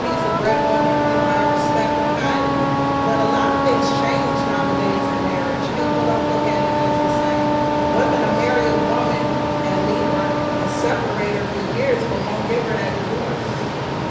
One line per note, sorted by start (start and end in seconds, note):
0.00 0.44 E4
0.46 2.19 D4
2.19 5.72 C#4
5.76 11.03 D4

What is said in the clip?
He's a breadwinner. You know, I respect him highly. But a lot of things change nowadays in marriage. People don't look at it as the same. Women will marry a woman and leave her and separate her for years, but won't give her that divorce.